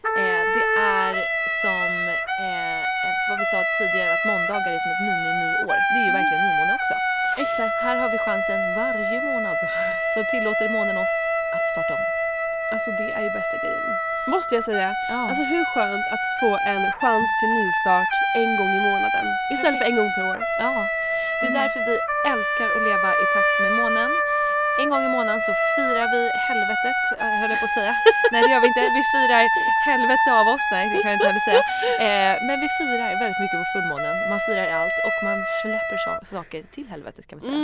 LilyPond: \new Staff \with { instrumentName = "trumpet" } { \time 4/4 \tempo 4 = 53 a'4 e''4 fis''4 e''4 | fis''4 g''4 fis''8 e''4.~ | e''1~ | e''4 fis''4. g''8 a''4 |
g''4 fis''4 e''4. d''8~ | d''2 e''4 fis''4 | gis''4 a''2 gis''4 | fis''2 e''2 | }